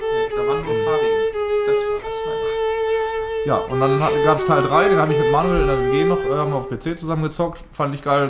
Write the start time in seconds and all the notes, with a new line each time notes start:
0.00 A4
0.30 G#4
0.65 A4
1.32 G#4
2.02 A4
3.69 G4
4.06 A4
4.38 F#4
4.72 G4
5.07 A4
5.40 G4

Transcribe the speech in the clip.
Nee, da waren nur In- farbige. Das war das Highlight. Ja, und dann gab es Teil 3, den habe ich mit Manuel in der WG noch, äh, haben wir auf PC zusammengezockt. Fand ich geil.